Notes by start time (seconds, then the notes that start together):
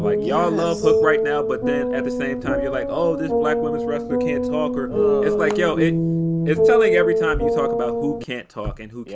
0.00 G#3
0.81 A3
1.61 B3
2.47 C#4
3.28 A#3
4.09 B3
4.92 G#3
5.73 E3
6.55 A3
7.39 A#3